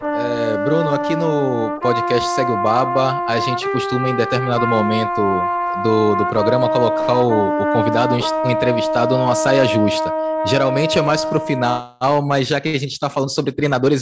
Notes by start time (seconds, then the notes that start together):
0.01 D4
1.81 F4
3.62 G4
4.55 F4
6.34 D#4
7.28 D4
8.21 D#4